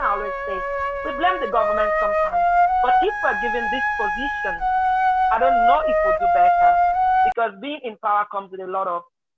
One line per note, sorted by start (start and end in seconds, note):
0.00 1.52 C#5
1.52 2.29 D#5
2.30 2.66 F5
2.66 3.05 F#5
3.06 4.58 G#5
4.58 5.35 F#5
5.38 5.77 F5
5.79 6.17 D#5
6.18 6.93 F5
6.93 7.31 F#5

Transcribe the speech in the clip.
I always say, we blame the government sometimes. But if we're given this position, I don't know if we'll do better because being in power comes with a lot of,